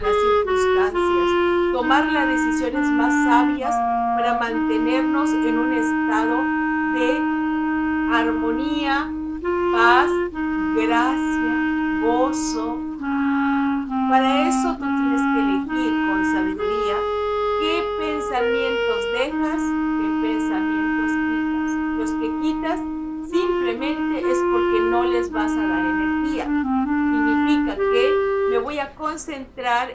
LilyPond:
\new Staff \with { instrumentName = "clarinet" } { \time 4/4 \tempo 4 = 67 gis'8 fis'8 f'4 dis'4 d'4 | ais4 dis'2.~ | dis'2~ dis'8 f'4 dis'8~ | dis'2~ dis'8 cis'4 c'8~ |
c'8 cis'4 dis'4 gis'4.~ | gis'8 ais'4 dis'2~ dis'8~ | dis'2 f'8 dis'8 f'4~ | f'16 dis'4~ dis'16 d'16 c'16 d'4 g'4 | }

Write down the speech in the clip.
las circunstancias, tomar las decisiones más sabias para mantenernos en un estado de armonía, paz, gracia, gozo. Para eso tú tienes que elegir con sabiduría qué pensamientos dejas, qué pensamientos quitas. Los que quitas simplemente es porque no les vas a dar energía. Significa que me voy a concentrar